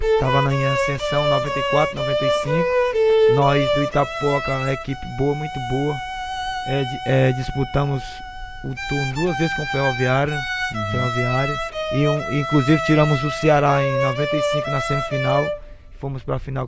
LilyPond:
\new Staff \with { instrumentName = "violin" } { \time 4/4 \tempo 4 = 123 a'8 b'8 cis''4 d''4 cis''4 | d''4 b'4 a'4 d''4 | e''2 fis''2~ | fis''1~ |
fis''2 g''8. a''16 g''4~ | g''4 fis''4 e''2 | dis''4 e''2. | cis''4 d''4 e''4 d''4 | }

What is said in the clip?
Tava na ascensão 94, 95. Nós do Itapoca, equipe boa, muito boa. É, é, disputamos o turno duas vezes com o Ferroviário. Uhum. Ferroviário. E um, inclusive tiramos o Ceará em 95 na semifinal. Fomos para a final